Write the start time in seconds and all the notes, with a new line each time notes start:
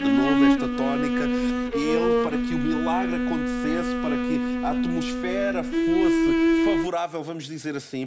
0.00 C#4
0.57 B3
1.72 A#3
2.30 B3
5.72 E4